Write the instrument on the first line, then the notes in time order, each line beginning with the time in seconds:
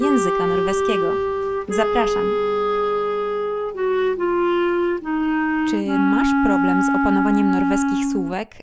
clarinet
0.00 G4
1.67 G#4
3.74 F#4
4.16 F4
5.01 D#4
5.83 C#4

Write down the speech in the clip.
języka norweskiego. Zapraszam! Czy masz problem z opanowaniem norweskich słówek